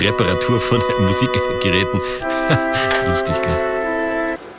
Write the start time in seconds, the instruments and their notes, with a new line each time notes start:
0.00 bassoon B3, clarinet F#4, oboe B4, flute D#5
2.19 bassoon C4, clarinet E4, oboe G4, flute E5
2.77 clarinet G4
3.28 clarinet F#4, oboe A4
3.82 clarinet E4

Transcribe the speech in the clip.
Reparatur von Musikgeräten. Lustig, gell?